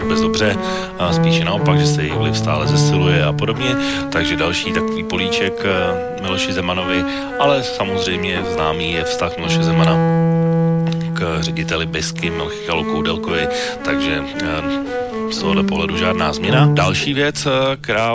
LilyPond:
\new Staff \with { instrumentName = "double bass" } { \time 4/4 \tempo 4 = 113 a4 fis4 e4 d4 | a,4 d4.~ d16 cis'4 d'16~ | d'8. a4 ais4 b4 c'16~ | c'8. cis'4 b4 ais8 gis8 ais16~ |
ais8. b4 e2~ e16~ | e2. gis4 | a4 b4 cis'4 d'8 cis'8 | b8 a8 g4 a4 d4 | }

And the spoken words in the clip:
vůbec dobře, a spíše naopak, že se jejich vliv stále zesiluje a podobně, takže další takový políček eh, Miloši Zemanovi, ale samozřejmě známý je vztah Miloše Zemana k řediteli Besky Michalu Koudelkovi, takže eh, z tohohle pohledu žádná změna. Další věc, eh, která